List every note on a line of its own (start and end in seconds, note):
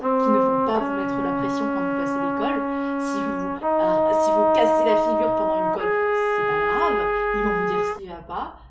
0.00 0.72 C4
0.79 3.61 C#4
3.61 5.78 D#4
5.79 7.96 G#4